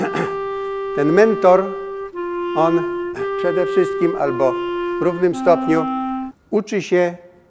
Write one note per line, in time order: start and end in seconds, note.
0.00 2.11 G4
2.12 3.15 F4
3.15 4.21 G4
4.22 5.27 F4
5.28 6.31 C4